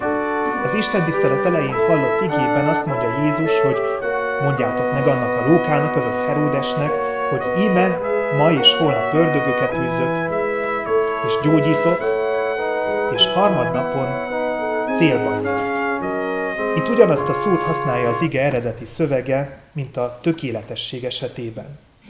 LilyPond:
<<
  \new Staff \with { instrumentName = "trumpet" } { \time 4/4 \tempo 4 = 105 d''2. e''4 | fis''4 e''2 fis''4 | dis''1 | cis''4 dis''4 e''4 fis''8 e''8 |
dis''4 gis''4 e''4 cis''4 | e''4 fis''2 gis''4 | fis''2 gis''8 fis''8 f''4 | dis''2 cis''2 | }
  \new Staff \with { instrumentName = "horn" } { \time 4/4 a'4 b'2 a'4~ | a'2 cis''2 | b'1 | cis''4 b'2 cis''4 |
b'2. a'4 | b'4 cis''4 b'2~ | b'8 cis''8 b'8 a'8 gis'2 | ais'4 gis'2. | }
  \new Staff \with { instrumentName = "trombone" } { \time 4/4 fis'2 g'4 e'4 | d'4 e'4 a'8 g'8 fis'4~ | fis'1~ | fis'2 gis'4 fis'4~ |
fis'4 e'2.~ | e'2 dis'4 e'4~ | e'4 dis'2 cis'4~ | cis'4 c'4 f'2 | }
  \new Staff \with { instrumentName = "tuba" } { \time 4/4 d'4 b4 g4 a4 | d'4 cis'4 a4 ais4 | b1 | ais4 b8 ais8 gis4 ais4 |
b4 e4 gis4 a4 | gis4 a4. gis8 fis8 e8 | b2 c'4 cis'4 | fis4 gis4 cis2 | }
>>